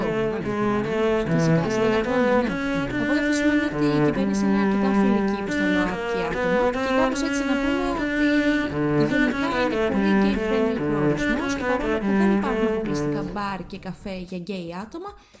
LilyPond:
\new Staff \with { instrumentName = "cello" } { \time 4/4 \tempo 4 = 145 a4 gis4 a4 e4 | a4 b4 cis'4 d'4~ | d'4 d4 g2~ | g4~ g16 d'4 ais4 b8.~ |
b16 c'4 cis'2 d'8.~ | d'4 d4 d'8 cis'8 b8 a8 | g4 a4 d4 d'8 cis'8 | b8 a8 g4 a4 d4 | }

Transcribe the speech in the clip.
Ω, μεγάλη διαφορά, ε. Σε 10 Φυσικά, σε 10 χρόνια. χρόνια, ναι. Βέβαια. Οπότε αυτό σημαίνει ότι η κυβέρνηση είναι αρκετά φιλική προς τα ΛΟΑΤΚΙ άτομα και κάπως έτσι να πούμε ότι γενικά είναι πολύ gay friendly προορισμός και παρόλο που δεν υπάρχουν αποκλειστικά μπαρ και καφέ για γκέι άτομα,